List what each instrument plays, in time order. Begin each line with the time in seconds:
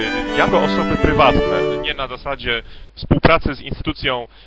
0.00 cello B3, viola D4, violin B4 G5
0.27 cello A3, violin F#5
0.47 cello G3, violin E5
0.95 cello A3, viola C#4, violin A4
1.20 violin D5
1.41 cello D3, viola F#4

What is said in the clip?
jako osoby prywatne, nie na zasadzie współpracy z instytucją